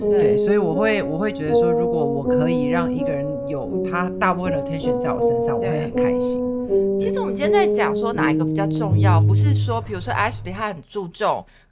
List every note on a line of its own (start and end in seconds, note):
0.00 0.72 G#3
0.72 1.46 C#4
1.48 2.22 A#3
2.25 2.96 B3
2.96 3.70 C#4
3.70 4.44 F#3
4.45 4.82 C#4
4.83 5.18 B3
5.18 5.92 A#3
5.94 6.68 B3
6.68 7.41 G3
7.41 8.14 G#3
8.14 8.88 D#3
8.89 9.63 G#2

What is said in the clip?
对，所以我会我会觉得说，如果我可以让一个人有他大部分的 attention 在我身上，我会很开心。其实我们今天在讲说哪一个比较重要，不是说比如说 Ashley 他很注重